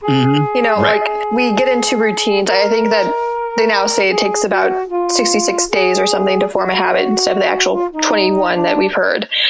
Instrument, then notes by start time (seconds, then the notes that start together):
saxophone
0.01 G#4
2.45 A#4
4.05 G#4
4.46 F#4
4.86 F4
5.68 G#4
6.51 F#4
7.69 F4
7.90 D#4
8.51 D4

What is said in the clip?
Mm-hmm. You know, Right. like we get into routines. I think that they now say it takes about 66 days or something to form a habit instead of the actual 21 that we've heard.